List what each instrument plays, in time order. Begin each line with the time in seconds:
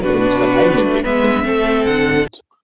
0.00 cello B2, viola D4, violin F#4 B4
0.62 cello B3
0.83 cello A3
1.02 cello G#3, viola B3, violin B4 E5
1.42 cello A3, viola C4, violin A4
1.85 cello D3, violin F#5